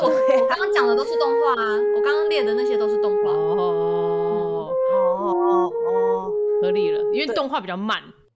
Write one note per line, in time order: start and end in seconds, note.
0.00 0.52 C5
0.55 1.04 G#4
1.04 1.55 A#4
1.55 4.66 G#4
4.66 5.18 C5
5.18 5.70 F4
5.70 6.22 A#4
6.23 7.26 G#4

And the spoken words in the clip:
我我刚刚讲的都是动画啊，我刚刚列的那些都是动画。哦哦哦哦，合理了，因为动画比较慢，